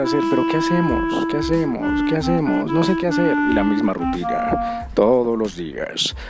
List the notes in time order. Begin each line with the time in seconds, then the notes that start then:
0.00 E4
1.78 D4
2.18 C4
2.42 D4
2.64 E4
3.06 D4
3.95 C4
4.20 A#3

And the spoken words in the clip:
a hacer, pero ¿qué hacemos? ¿Qué hacemos? ¿Qué hacemos? No sé qué hacer. Y la misma rutina, todos los días.